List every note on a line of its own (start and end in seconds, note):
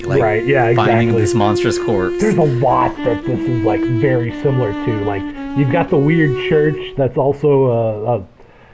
0.00 2.68 F4
2.68 2.95 E4
2.96 3.22 D4
3.22 4.28 E4
4.28 5.34 D4
5.34 5.87 C#4
5.88 6.95 F#4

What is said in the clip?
Like Right, yeah, exactly. finding this monstrous corpse. there's a lot that this is like very similar to. Like you've got the weird church that's also uh, uh